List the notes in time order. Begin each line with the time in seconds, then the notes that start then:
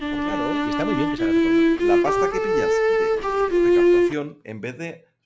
0.00 D4
1.18 E4
1.79 F4
2.05 G4
2.31 A4
3.22 G4
3.50 F4